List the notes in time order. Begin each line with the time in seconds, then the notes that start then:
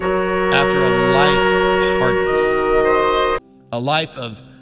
0.00 F#3 F#4 A#4 C#5
2.25 D#3 D#5
2.83 C5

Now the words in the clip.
after a life of hardness, a life of,